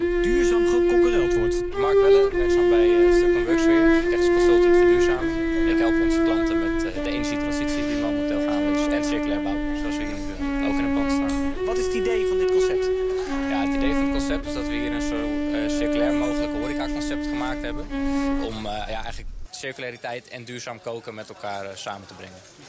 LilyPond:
\new Staff \with { instrumentName = "viola" } { \time 4/4 \tempo 4 = 104 f'2. g'4 | f'2 e'4 f'4~ | f'4 e'2. | d'1~ |
d'2 cis'2 | fis'2. cis'4~ | cis'4 d'2.~ | d'2. cis'4 | }